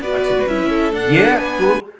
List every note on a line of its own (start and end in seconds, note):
0.00 0.45 B3
0.00 0.48 F#4
0.00 0.69 B4
0.00 0.46 D5
0.47 0.92 C#4
0.47 0.92 E4
0.47 0.93 E5
0.69 1.37 A4
0.92 1.37 D4
0.92 1.80 D4
0.92 1.37 F#5
1.37 1.80 B3
1.37 1.80 B4
1.37 1.80 G#5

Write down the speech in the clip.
A ti'n mynd, yeah, cool.